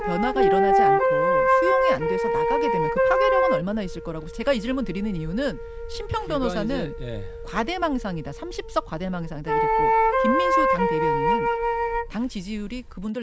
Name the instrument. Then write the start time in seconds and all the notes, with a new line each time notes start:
flute
0.00 G#4
0.34 G4
0.99 C5
2.00 A#4
2.95 C5
3.60 A#4
9.47 A4
10.11 C5
10.77 A#4